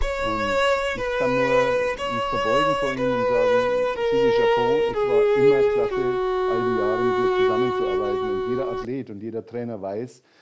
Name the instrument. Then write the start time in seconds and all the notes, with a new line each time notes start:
violin
0.01 C#5
0.97 B4
1.98 C#5
2.97 B4
3.95 A#4
4.93 G#4
5.90 F#4